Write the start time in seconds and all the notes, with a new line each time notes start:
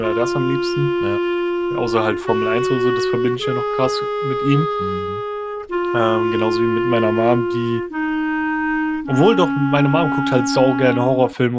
0.01 F4
2.24 F#4
3.38 G#4
5.69 F4
7.89 D#4
9.03 C#4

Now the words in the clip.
oder das am liebsten. Ja. Außer halt Formel 1 oder so, das verbinde ich ja noch krass mit ihm. Mhm. Ähm, genauso wie mit meiner Mom, die, obwohl doch meine Mom guckt halt sau gerne Horrorfilme